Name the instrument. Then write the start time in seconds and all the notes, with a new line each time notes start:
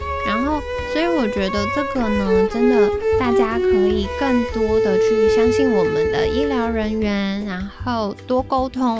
viola
0.00 C#5
0.50 B4
1.46 C#5
2.02 B4
2.26 A4
2.50 G#4
3.00 A4
3.24 G4
3.50 F#4
4.03 B4
4.51 A4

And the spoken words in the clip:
然后，所以我觉得这个呢，真的大家可以更多的去相信我们的医疗人员，然后多沟通。